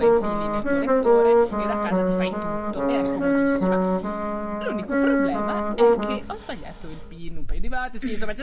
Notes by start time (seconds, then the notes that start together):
0.00 A#3
0.20 G#3
0.63 C#4
0.86 C4
1.03 A#3
1.51 G#3
1.89 F#3
2.30 G#3
2.75 C#3
3.18 C#4
3.59 F#3
4.01 G#3
4.87 C#4
5.32 G#3
5.77 A#3
5.97 G#3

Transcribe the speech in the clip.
la infili nel tuo lettore e da casa ti fai tutto e è comodissima. L'unico problema è che ho sbagliato il PIN un paio di volte, sì, insomma c'è